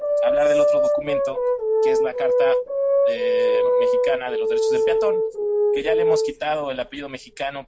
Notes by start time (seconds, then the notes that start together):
0.00 D5
1.05 C#5
1.33 B4
1.59 A4
2.12 B4
2.66 C#5
3.15 B4
4.27 A4
5.34 G#4
5.84 A4